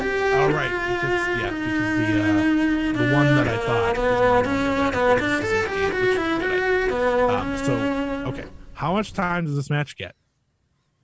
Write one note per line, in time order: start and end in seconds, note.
0.00 0.49 G4
0.51 1.48 F4
1.48 2.94 D#4
2.94 3.43 D4
3.48 3.95 A#3
3.95 4.44 B3
4.44 4.93 C#4
4.93 5.18 B3
5.19 5.41 D4
5.41 5.66 A4
5.66 5.91 G4
5.92 6.16 F#4
6.16 6.40 E4
6.40 6.89 F#4
6.89 7.38 B3
7.38 8.37 C#4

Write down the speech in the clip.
Oh, right. Because, yeah, because the, uh, the one that I thought is no longer there with Mhm. Suzuki, which is a good idea. Um, so okay, how much time does this match get?